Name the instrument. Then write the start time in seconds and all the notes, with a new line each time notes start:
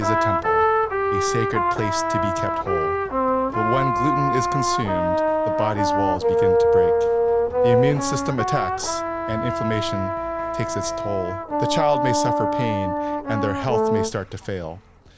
trombone
0.01 E4
0.43 A4
0.90 G4
1.54 F4
1.76 E4
2.66 G4
3.10 C4
3.53 F4
4.86 D#4
5.76 D4
6.19 A#3
7.50 B3
7.96 C#4
8.37 F#4
8.84 E4
11.48 D4
13.24 C#4
13.66 A3